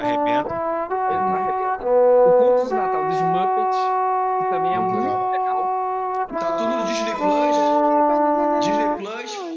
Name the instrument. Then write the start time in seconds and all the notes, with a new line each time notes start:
trombone
0.00 D4
0.46 E4
0.90 F#4
1.81 B3
2.70 F#4
6.29 E4
7.18 D4